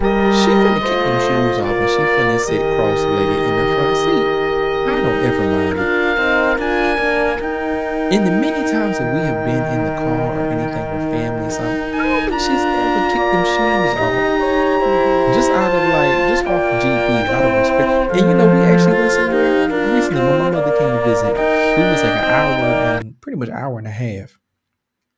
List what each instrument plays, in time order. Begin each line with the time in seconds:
0.00 cello G3, horn G4 A#4, oboe D#5
0.80 cello A3, horn F4 C5
1.63 cello A#3, horn A#4, oboe D5
2.46 cello D#3, horn G4, oboe D#5
4.92 cello D#4
5.75 cello D4, horn F4, oboe F5
6.16 cello C4, horn D#4
6.58 cello D4, horn F4, oboe G#5
6.96 cello A#3, horn D4
7.39 cello D#4, horn D#4, oboe G5
9.02 cello D#3
11.51 cello D#4
11.91 oboe G#5
12.30 cello D4, horn F4, oboe A#5
13.15 cello A#3, horn D5
13.96 cello D#4, horn G4 D#5
14.39 horn C#5
14.80 cello E4, horn C5
15.60 cello F4, horn F4, oboe A5
16.44 cello A#3, horn D5, oboe G5
17.25 cello C4, horn E4 C5
18.07 cello F3, horn A4, oboe F5
18.90 cello F4
19.28 cello D#4, horn G4
19.69 cello D4, horn F4 A#4
20.14 cello C4, horn C5
20.53 cello A#3, horn A#4 D5
21.36 cello D#4, horn D#5, oboe G5
21.77 cello D4
22.17 cello C4, horn D#4
22.59 cello A#3, horn D5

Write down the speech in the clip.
she finna kick them shoes off and she finna sit cross-legged in the front seat. I don't ever mind it. In the many times that we have been in the car or anything with family or something, I don't think she's ever kicked them shoes off hmm just out of like just off GP, out of respect. And you know, we actually went somewhere recently when my mother came to visit. We was like an hour and pretty much an hour and a half